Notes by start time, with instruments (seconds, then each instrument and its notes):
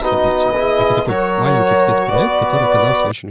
0.00 bassoon B3, trombone D#4, horn F#4, violin D#5
0.55 trombone E4, horn G#4
1.04 bassoon F#3, trombone F#4, horn A#4, violin C#5
2.08 bassoon B3, horn B4, violin D5